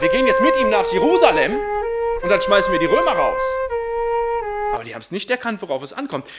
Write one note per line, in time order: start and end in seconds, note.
0.00 0.71 C5
0.71 1.45 A#4
1.47 1.82 G#4
1.82 2.19 A#4
2.21 3.69 C5
3.69 4.41 A#4
4.41 4.77 G#4